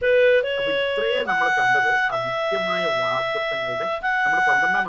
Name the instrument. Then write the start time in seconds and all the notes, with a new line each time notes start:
clarinet
0.01 B4
0.43 C#5
1.26 F#5
2.10 E5
4.01 F#5